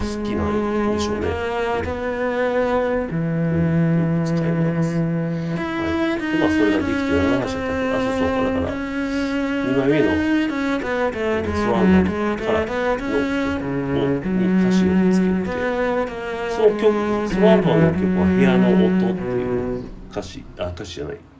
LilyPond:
\new Staff \with { instrumentName = "cello" } { \time 4/4 \tempo 4 = 97 gis2 ais4 b4~ | b4 e2.~ | e4 e'4 dis'4 cis'4 | c'2 cis'2 |
dis'4 cis'8 b8 a8 gis8 fis8 gis8 | a8 b8 cis'4 cis4 fis4~ | fis4 b4 ais4 gis4 | fis8 e8 fis2 b,4 | }